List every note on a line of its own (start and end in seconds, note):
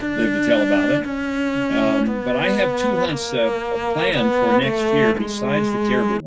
0.00 1.03 D4
1.04 2.06 C#4
2.06 3.09 B3
3.10 4.13 A#3
4.14 4.63 B3
4.63 5.14 A3
5.18 6.20 G#3